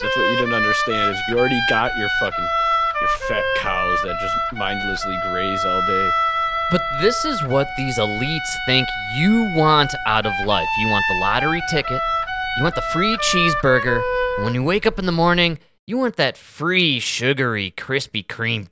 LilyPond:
\new Staff \with { instrumentName = "oboe" } { \time 4/4 \tempo 4 = 132 c''4 d''4 e''8 fis''8 g''4 | fis''4 e''4. d''8 c''4 | d''4 e''4 fis''4 e''4~ | e''1~ |
e''8 fis''2.~ fis''8~ | fis''2~ fis''8 g''8 a''4~ | a''4 g''8 fis''8 e''4 fis''4 | e''4 d''4 cis''8 b'4. | }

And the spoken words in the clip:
That's what you didn't understand is you already got your fucking your fat cows that just mindlessly graze all day. But this is what these elites think you want out of life. You want the lottery ticket, you want the free cheeseburger, and when you wake up in the morning, you want that free, sugary, Krispy Kreme